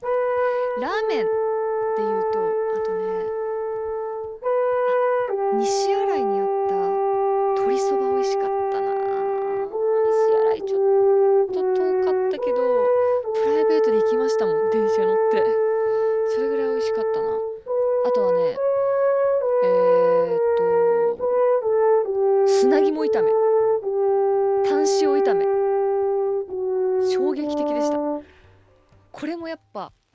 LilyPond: \new Staff \with { instrumentName = "horn" } { \time 4/4 \tempo 4 = 68 b'4 a'2.~ | a'4 b'4 g'2~ | g'2. a'4 | g'4 fis'4 b'4 a'4~ |
a'1 | b'4 cis''4 b'4 ais'4 | b'8 a'8 g'4 a'4 g'4~ | g'2 fis'4 d'4 | }